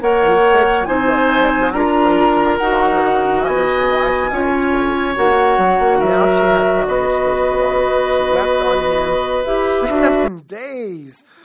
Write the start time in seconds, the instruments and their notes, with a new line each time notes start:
0.00 bassoon A#3, clarinet A#4, oboe C#5, flute F#5
0.85 bassoon C4, clarinet D#4, oboe C5, flute G#5
1.71 bassoon D4, clarinet F4, oboe A#4, flute A#5
2.57 bassoon D#4, clarinet F#4, flute F#5
3.43 bassoon B3, oboe D#5, flute G#5
4.30 bassoon C#4, clarinet F4, oboe C#5
5.15 bassoon A#3, clarinet F#4, flute F#5
5.57 bassoon F#3
5.79 bassoon A#3
5.98 bassoon F#3, oboe A#4, flute E5
6.87 bassoon B3, oboe B4, flute D#5
9.44 bassoon E4, clarinet G4, flute E5
9.88 bassoon D4, clarinet F#4